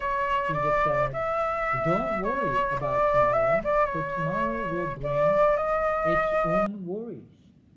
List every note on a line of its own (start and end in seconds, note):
0.00 0.53 C#5
0.53 1.09 D5
1.12 2.23 E5
2.23 2.79 C#5
2.80 3.33 D5
3.33 3.60 E5
3.63 3.85 D5
3.85 4.96 C#5
5.03 5.56 D5
5.56 6.66 D#5